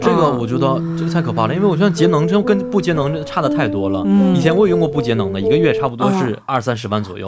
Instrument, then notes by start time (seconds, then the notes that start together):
tuba
0.00 B3
0.49 E3
1.96 A3
2.42 B3
2.94 C#4
3.42 D4
4.18 C4
4.41 A#3
4.66 A3
4.93 A#3
5.14 G3
5.41 A3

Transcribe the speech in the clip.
这个嗯我觉得这个太可怕了，因为我觉得节能这跟不节能这差的太多了。嗯以前我也用过不节能的，一个月差不多是嗯二三十万左右。